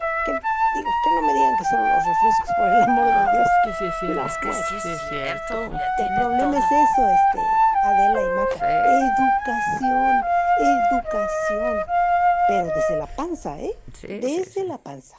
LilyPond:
\new Staff \with { instrumentName = "flute" } { \time 4/4 \tempo 4 = 147 e''4 a''4 ais''4 a''4 | g''4 a''4 f''4 g''4 | f''4 e''2.~ | e''2 fis''2 |
a''4 g''4 a''4 g''4 | c''4 f''4 g''4 gis''4 | g''4 f''2 dis''4~ | dis''4 f''2 dis''4 | }